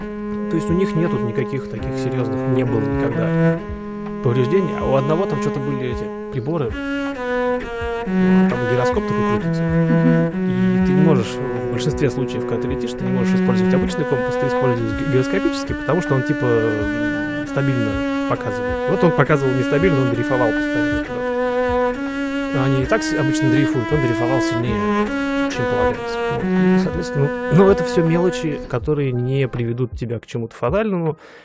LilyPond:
\new Staff \with { instrumentName = "cello" } { \time 4/4 \tempo 4 = 67 gis2 c4 cis8 e8 | gis2.~ gis8 cis'8 | b8 ais8 fis8 b8 gis8 e4 fis8~ | fis8 b,2 fis4 b8~ |
b8 cis'4 d'2 cis'8~ | cis'8 b4 cis'4 d'4 b8~ | b8 cis'4 dis'4 e'4 gis8 | cis'8 b8 ais8 fis8 b2 | }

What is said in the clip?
то есть у них нету никаких таких серьезных, не было никогда повреждений. А у одного там что-то были эти приборы, ну, а там гироскоп такой крутится. Мгм. И ты не можешь, в большинстве случаев, когда ты летишь, ты не можешь использовать обычный компас, ты используешь ги- гироскопический, потому что он типа стабильно показывает. Вот он показывал нестабильно, он дрейфовал постоянно куда-то. Они и так обычно дрейфуют, он дрейфовал сильнее, чем полагается. Вот. И, соответственно, ну, это все мелочи, которые не приведут тебя к чему-то фатальному.